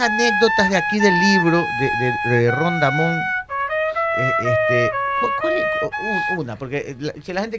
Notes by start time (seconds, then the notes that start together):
0.00 G#5
0.46 A5
0.72 G#5
0.98 A5
1.44 G#5
2.47 F#5
3.48 C#5
3.68 D#5
3.94 E5
4.44 D#5
4.92 C#5
5.40 D#5
5.91 G#5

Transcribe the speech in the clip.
anécdotas de aquí del libro de, de, de Ron Damón, eh, este, ¿cuál, cuál- un- una? Porque la- si la gente